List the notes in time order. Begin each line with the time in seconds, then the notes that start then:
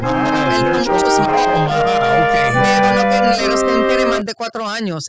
0.00 C4 D#4 C5 G#5
0.44 F4
0.84 D#4 G4 A#4 G5
1.25 G#4 C5
1.67 G#3 A#4 D5 F5
2.52 G3 B4 G5
2.96 F5
3.36 C4 G4 C5 D#5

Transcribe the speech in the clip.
Ah, él dijo mucho muchos más. más. Ah, ok. Pero no que Leros tiene más de cuatro años.